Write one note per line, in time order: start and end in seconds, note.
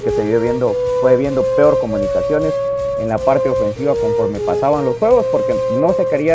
0.00 0.30 G#4
0.30 0.62 A#4
0.63 1.25 B4
1.27 1.87 C5
1.87 3.12 C#5
3.12 3.75 C5
3.76 4.35 A#4
4.35 4.66 G#4
4.68 4.99 A#4
5.01 6.25 C5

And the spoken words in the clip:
que se vio viendo, fue viendo peor comunicaciones en la parte ofensiva conforme pasaban los juegos porque no se quería